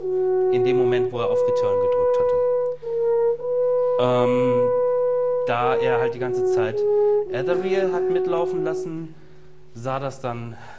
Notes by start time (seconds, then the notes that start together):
0.00 F#4
1.12 B4
2.82 A#4
3.38 B4
5.60 A#4
6.16 F#4
6.70 G#4
7.26 F#4